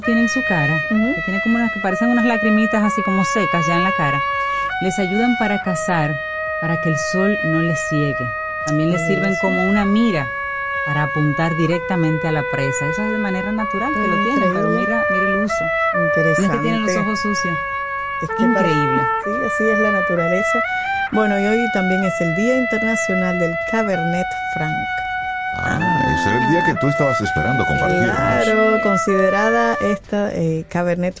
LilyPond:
\new Staff \with { instrumentName = "trumpet" } { \time 4/4 \tempo 4 = 64 dis''4 e''4 dis''4 cis''4~ | cis''4 fis''4 dis''2~ | dis''4. e''4 cis''4.~ | cis''8 b'2 cis''4 d''8~ |
d''8 e''8 d''8 cis''2 a'8~ | a'8 d''4 e''8 fis''16 g''16 fis''4 e''8~ | e''4. fis''2 a''8~ | a''8 e''8 fis''4 e''4 d''4 | }